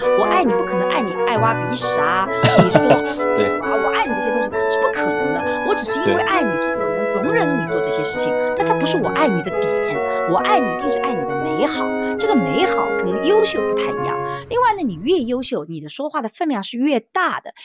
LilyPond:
<<
  \new Staff \with { instrumentName = "trumpet" } { \time 4/4 \tempo 4 = 133 d''4 cis''2 b'4 | d''4 e''4 fis''4 e''4 | fis''4 gis''4 a''4 fis''4 | gis''4 a''4 gis''4 e''4 |
gis''4 fis''2 gis''4 | fis''4 e''2 dis''4 | cis''4 fis''2 f''4~ | f''4 dis''4. cis''4. | }
  \new Staff \with { instrumentName = "horn" } { \time 4/4 fis'8 f'8 fis'2. | b'4 a'2 gis'4 | a'4 b'4 cis''4 a'4 | b'4 a'4 b'2~ |
b'4 cis''4 b'2 | ais'4 b'4 cis''4 b'4 | cis''8 b'8 ais'4 gis'2 | ais'2 gis'2 | }
  \new Staff \with { instrumentName = "trombone" } { \time 4/4 b8 gis8 ais8 b4 ais8 d'4 | fis'4 e'4 d'8. cis'16 b4 | cis'4 d'4 e'4 d'4~ | d'4 e'2.~ |
e'2 dis'4 e'8 dis'8 | cis'4 gis'4 fis'2~ | fis'2 dis'4 cis'4~ | cis'2 c'4 f'4 | }
  \new Staff \with { instrumentName = "tuba" } { \time 4/4 b4 fis2 b,4 | b4 cis'4 d'2 | cis'4 b4 a4 d'8 c'8 | b4 a4 e'4 gis4 |
e4 a4 b4 e4 | fis4 gis4 ais4 b4 | ais4~ ais16 dis'8. c'4 cis'8 c'8 | ais8 gis8 fis4 gis4 cis4 | }
>>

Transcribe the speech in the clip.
我爱你不可能爱你爱挖鼻屎啊，你说对啊，我爱你这些东西是不可能的。我只是因为爱你，所以我能容忍你做这些事情，但它不是我爱你的点。我爱你一定是爱你的美好，这个美好跟优秀不太一样。另外呢，你越优秀，你的说话的分量是越大的。